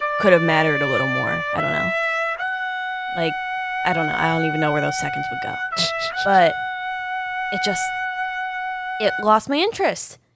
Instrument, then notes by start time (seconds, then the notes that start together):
trumpet
0.00 D5
1.56 E5
2.38 F#5
5.71 E5
6.11 F#5